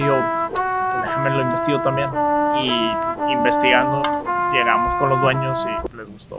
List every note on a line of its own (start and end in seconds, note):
0.00 0.51 E4
0.54 1.06 F#4
1.06 2.12 E4
2.12 2.65 D4
2.67 3.18 E4
3.18 4.24 D4
4.26 5.31 F4
5.31 5.85 E4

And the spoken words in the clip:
Y yo, pues déjame lo investigo también. Y investigando, llegamos con los dueños y les gustó.